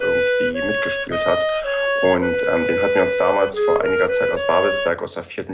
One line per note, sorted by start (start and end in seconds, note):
0.00 0.54 B4
0.54 1.08 C#5
1.10 1.64 D#5
1.64 2.18 C#5
2.19 3.53 B4
3.53 3.80 G#4
3.81 4.08 A#4
4.08 4.35 B4
4.36 4.89 C#5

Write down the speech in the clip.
irgendwie mitgespielt hat. Und ähm, den hatten wir uns damals vor einiger Zeit aus Babelsberg aus der vierten